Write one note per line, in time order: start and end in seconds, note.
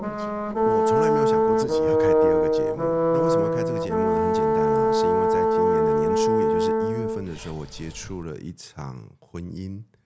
0.00 0.54 G#3
0.54 1.65 A3
1.67 2.76 D#3
2.76 3.87 E3
3.88 7.22 A3